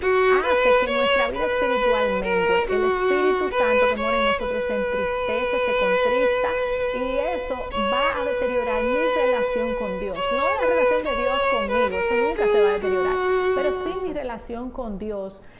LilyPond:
\new Staff \with { instrumentName = "violin" } { \time 4/4 \tempo 4 = 136 fis'4 b'4 cis''4 b'4~ | b'4 ais'4 fis'2 | b'4 cis''4 b'2~ | b'1~ |
b'4. cis''4 b'4.~ | b'2. cis''4 | b'4 cis''4. b'8 ais'4 | gis'4 fis'2. | }